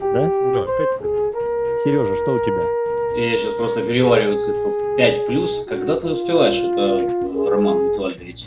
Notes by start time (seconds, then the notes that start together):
0.00 G4
0.65 C5
1.00 G#4
1.33 A#4
3.99 G#4
5.67 F#4
6.02 F4
7.33 G#4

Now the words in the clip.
да? Да, пять плюс. Сережа, что у тебя? Я сейчас просто перевариваю цифру 5 плюс. Когда ты успеваешь это, э, Роман Витуальевич,